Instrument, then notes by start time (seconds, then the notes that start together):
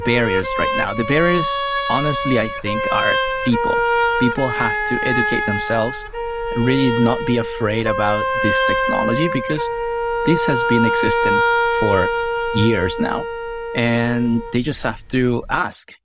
oboe
0.00 A#4
0.42 C5
0.87 C#5
2.64 C5
3.51 A#4
4.35 G#4
6.13 A#4
7.84 C5
9.56 A#4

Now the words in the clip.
barriers right now. The barriers, honestly, I think are people. People have to educate themselves, really not be afraid about this technology because this has been existing for years now. And they just have to ask